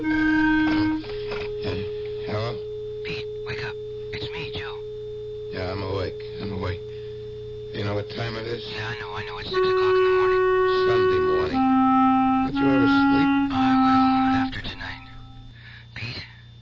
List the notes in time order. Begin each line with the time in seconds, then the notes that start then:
0.00 D#4
0.98 G#4
9.50 F#4
11.49 C4
12.51 C#4
13.50 C4